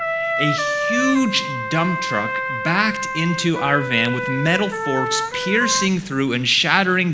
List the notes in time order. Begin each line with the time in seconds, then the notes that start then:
0.00 E5
0.57 D5
1.14 C5
3.54 B4
4.71 A4
5.31 B4
5.59 C5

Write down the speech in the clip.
A huge dump truck backed into our van with metal forks piercing through and shattering